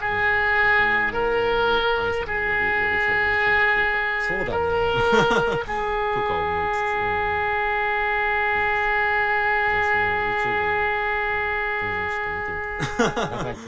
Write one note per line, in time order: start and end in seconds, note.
0.00 1.13 G#4
1.13 2.26 A#4
2.26 4.50 G#4
4.50 5.63 A#4
5.67 13.55 G#4